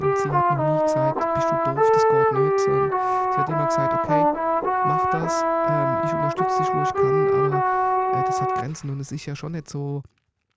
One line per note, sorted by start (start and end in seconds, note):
0.00 0.29 G4
0.31 0.57 F4
0.57 1.14 D#4
1.19 1.76 E4
1.76 2.33 A4
2.34 2.91 G4
2.91 3.49 F#4
3.49 4.07 E4
4.07 4.34 D4
4.34 4.63 E4
4.64 5.22 F#4
5.22 6.36 E4
6.36 6.94 F#4
6.94 7.51 G4
7.51 8.66 F#4